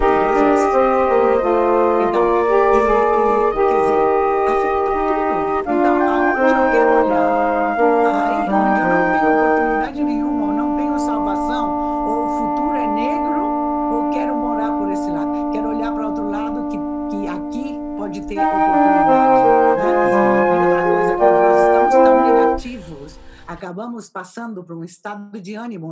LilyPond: <<
  \new Staff \with { instrumentName = "flute" } { \time 4/4 \tempo 4 = 85 dis''2. d''4~ | d''4 dis''2. | f''8 g''4. f''2 | g''2 f''2~ |
f''1~ | f''1~ | f''2 g''2 | gis''2 g''2 | }
  \new Staff \with { instrumentName = "horn" } { \time 4/4 ais'4 c''2 ais'4~ | ais'1~ | ais'4 c''2 ais'4~ | ais'1~ |
ais'1~ | ais'1~ | ais'2. c''4~ | c''4. gis'8 d''4 c''8 ais'8 | }
  \new Staff \with { instrumentName = "saxophone" } { \time 4/4 g'2 f'4. g'8 | gis'4 g'2. | f'4 dis'2 d'4 | dis'2 d'2~ |
d'1~ | d'1~ | d'2 dis'2 | f'2. e'4 | }
  \new Staff \with { instrumentName = "bassoon" } { \time 4/4 dis'8 d'8 c'8 ais8 a4 ais4~ | ais4 dis2 dis'4 | d'4 c'8 ais8 gis4 ais8 gis8 | g8 f8 dis4 ais2~ |
ais1~ | ais1~ | ais2 dis'8 d'8 c'8 ais8 | gis8 g8 f4 ais4 c'4 | }
>>